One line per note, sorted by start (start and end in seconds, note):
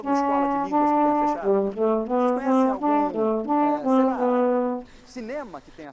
0.00 0.68 C#4
0.68 1.37 D4
1.38 1.72 G3
1.73 2.07 A3
2.07 2.41 B3
2.41 2.76 C4
2.78 3.10 D4
3.10 3.45 A3
3.45 3.79 D4
3.81 4.15 C4
4.15 4.84 B3